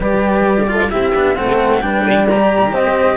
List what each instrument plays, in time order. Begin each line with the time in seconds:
0.00 cello G3 G4, horn B4, flute D5
0.67 cello F4, horn A4
0.90 cello C4 E4, horn G4, flute E5
1.14 cello B3 D4
1.35 cello A3 C4, horn A4, flute F#5
1.81 cello G3 D4, horn B4, flute G5
2.04 horn D5
2.29 cello G4, flute A#5
2.71 cello C4, horn C5, flute D#5